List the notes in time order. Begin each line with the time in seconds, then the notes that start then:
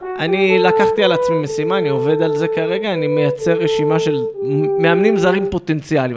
0.01 F#4
0.25 G4
0.48 A4
0.96 B4
1.46 A4
2.91 B4
3.38 A4
4.34 G4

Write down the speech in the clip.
אני לקחתי על עצמי משימה, אני עובד על זה כרגע, אני מייצר רשימה של מאמנים זרים פוטנציאליים.